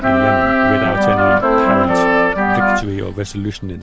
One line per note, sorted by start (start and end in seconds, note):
0.00 0.82 C4
0.00 0.94 C4
0.00 1.16 G4
0.00 0.95 E5
0.83 0.95 F3
0.95 1.41 G3
0.95 1.40 B3
0.95 1.42 D5
1.16 1.40 F4
1.40 1.65 A3
1.40 2.34 C4
1.40 1.87 E4
1.40 1.88 C5
1.65 1.86 G3
1.86 2.32 F3
1.86 2.35 A4
1.86 2.81 D5
2.35 2.82 G3
2.35 2.82 B3
2.35 2.58 G4
2.58 2.81 F4